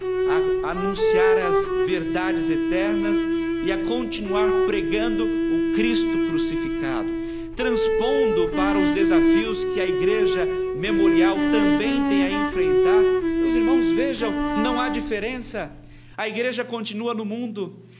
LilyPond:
\new Staff \with { instrumentName = "viola" } { \time 4/4 \tempo 4 = 127 fis'4. g'8 a'4 g'8 fis'8 | e'1~ | e'4 fis'4 e'2~ | e'1 |
a'2 d'4 e'4 | fis'2. e'4 | d'4 cis'4 d'8 fis'4. | e'2 d'2 | }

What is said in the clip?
a anunciar as verdades eternas e a continuar pregando o Cristo crucificado transpondo para os desafios que a igreja memorial também tem a enfrentar. Meus irmãos, vejam, não há diferença. A igreja continua no mundo,